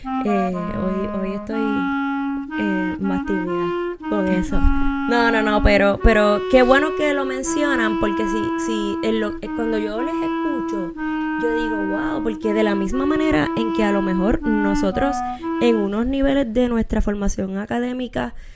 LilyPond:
\new Staff \with { instrumentName = "clarinet" } { \time 4/4 \tempo 4 = 121 c'8 ais8 gis2 cis'4~ | cis'4 dis'4 cis'8 dis'8 f'4 | dis'4 cis'2. | fis'2. e'4~ |
e'2. dis'4 | e'2 dis'2~ | dis'4 e'4 fis'4 e'4~ | e'4 d'4 b4 e'4 | }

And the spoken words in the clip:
eh, hoy, hoy estoy eh, más tímida con eso. No, no, no, pero, pero qué bueno que lo mencionan porque si, si en lo- eh, cuando yo les escucho, yo digo, wow, porque de la misma manera en que a lo mejor nosotros en unos niveles de nuestra formación académica,